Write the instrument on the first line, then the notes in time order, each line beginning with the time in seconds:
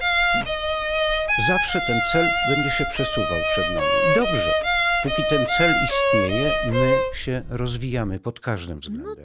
violin
0.00 F5
0.45 D#5
1.28 G#5
1.68 F5
2.96 D#5
3.78 C#5
4.21 D#5
4.63 F5
5.07 D#5
5.47 F5
5.89 C#5
6.28 D#5
6.72 C5